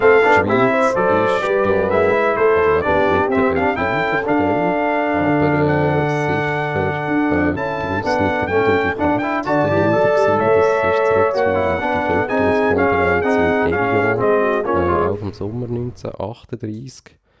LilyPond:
<<
  \new Staff \with { instrumentName = "trumpet" } { \time 4/4 \tempo 4 = 127 f''4 e''4 d''2 | e''4 c''4 d''4 e''8 f''8 | g''4 f''2. | fis''1 |
a''4 fis''4 g''4 fis''8 g''8 | a''2 e''2 | fis''2 gis''4 f''4 | fis''4 f''4 dis''4 cis''4 | }
  \new Staff \with { instrumentName = "horn" } { \time 4/4 a'4 g'8 c''4. b'4~ | b'4 a'4 g'2 | a'1~ | a'1~ |
a'1 | d''2 cis''2~ | cis''4 b'8 a'8 gis'2~ | gis'2~ gis'8 fis'8 f'4 | }
  \new Staff \with { instrumentName = "trombone" } { \time 4/4 c'8 d'8 e'4 a'4 g'4 | e'2 d'4 c'8 d'8 | e'4 d'2.~ | d'1 |
e'4 d'4 cis'4 d'8 e'8 | fis'8 g'8 a'2. | fis'8 e'8 d'4 dis'4 cis'4 | dis'4 cis'4 c'4 cis'8 f'8 | }
  \new Staff \with { instrumentName = "tuba" } { \time 4/4 a8 b8 c'4 fis4 g4 | gis4 a4 b4 c'4 | cis'4 d'2 d4~ | d2. d'4 |
cis'4 b4 a4 d'4 | d8 e8 fis8 g8 a2 | ais4 b4 c'4 cis'4 | c'4 cis'4 gis4 ais8 gis8 | }
>>